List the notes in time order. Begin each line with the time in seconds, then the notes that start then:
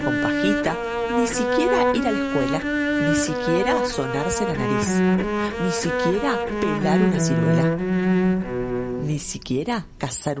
0.00 D4
0.67 A#3
1.33 B3
1.96 C#4
2.62 D4
3.26 B3
3.90 A#3
4.55 G#3
4.86 F#3
5.21 G#3
5.51 A#3
5.85 B3
6.14 A#3
6.49 G#3
6.81 F#3
7.16 E3
7.77 F#3
8.42 B2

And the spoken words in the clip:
con pajita, ni siquiera ir a la escuela, ni siquiera sonarse la nariz, ni siquiera pelar una ciruela ni siquiera cazar